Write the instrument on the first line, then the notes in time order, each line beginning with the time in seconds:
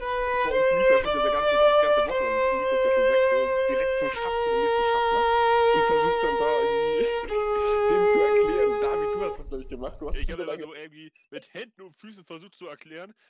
violin
0.00 B4
0.51 C5
1.05 D5
2.09 C5
4.14 A#4
7.28 G#4